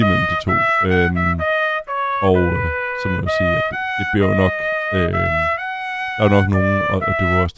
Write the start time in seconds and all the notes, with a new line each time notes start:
0.00 D#5
0.47 E5
0.89 F#5
1.15 E5
1.38 D#5
1.87 C#5
2.34 B4
3.25 D#5
3.72 F#5
4.20 D#5
5.12 E5
5.57 F#5
6.52 D5
7.00 E5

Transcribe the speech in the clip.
imellem de to. Øhm, og øh, så må jeg sige, at det, det bliver jo nok... Øh, der er jo nok nogen, og, og det var også